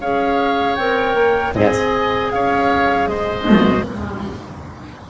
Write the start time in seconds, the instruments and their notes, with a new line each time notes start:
0.00 bassoon C#4, clarinet G#4, oboe C#5, flute F5
0.75 bassoon C4, clarinet A#4, flute G5
1.14 bassoon A#3
1.54 bassoon C4, clarinet G#4, oboe D#5, flute G#5
2.31 bassoon C#4, oboe C#5, flute F5
3.06 bassoon G#3, oboe C5, flute D#5
3.45 clarinet F#4